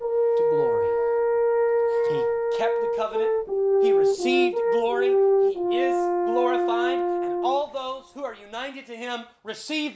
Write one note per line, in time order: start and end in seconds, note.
0.00 3.10 A#4
3.10 3.45 A4
3.47 4.17 G4
4.18 4.52 F4
4.52 4.87 A#4
4.88 5.54 G4
5.54 7.64 F4